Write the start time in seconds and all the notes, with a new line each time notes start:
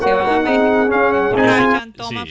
0.00 A#3 F#4 C#5 F#5
0.23 D#4 A#4
0.44 C4 D#4 G#4
0.87 C#4 F5
1.11 F#5
1.34 C4 D#4 G#5
1.57 F4